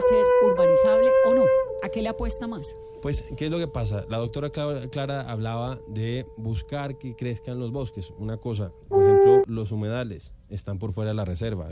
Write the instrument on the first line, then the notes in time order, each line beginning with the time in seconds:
horn
0.00 B4
0.56 C5
1.67 A4
8.91 G4